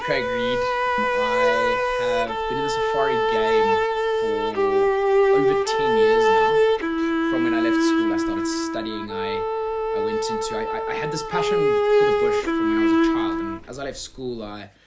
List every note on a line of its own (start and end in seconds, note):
0.00 2.26 B4
2.27 4.54 A4
4.54 5.66 G4
5.66 6.79 A4
6.81 9.07 E4
9.07 11.30 A4
11.30 12.43 G#4
12.45 13.58 E4